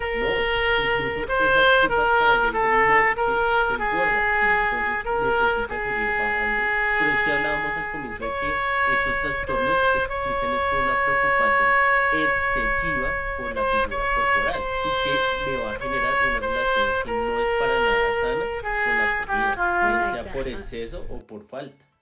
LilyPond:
\new Staff \with { instrumentName = "oboe" } { \time 4/4 \tempo 4 = 95 ais'2 c''4 ais'4 | a'4 ais'4 gis'2 | ais'4 gis'2.~ | gis'4 cis''2 c''4 |
cis''1~ | cis''4. c''8 cis''4 c''4~ | c''4 cis''4 c''4 ais'4~ | ais'4. gis'4 g'8 f'4 | }